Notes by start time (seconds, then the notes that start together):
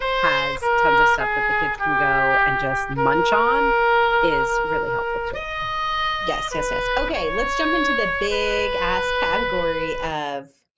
0.00 C5
0.61 A#4
1.18 G#4
1.78 G4
2.96 A#4
5.34 D#5
6.51 B4
7.13 C#5
8.30 B4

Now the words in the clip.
has tons of stuff that the kids can go and just munch on is really helpful too. yes, yes, yes. Okay, let's jump into the big ass category of